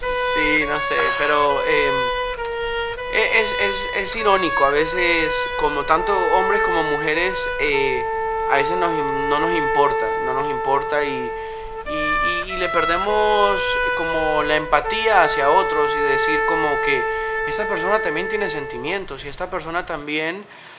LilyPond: \new Staff \with { instrumentName = "oboe" } { \time 4/4 \tempo 4 = 101 b'4 cis''4. b'4. | ais'4 b'2 cis''4 | b'2 a'2 | b'4 a'2.~ |
a'1 | d''4 e''4 b'2~ | b'4 a'2.~ | a'1 | }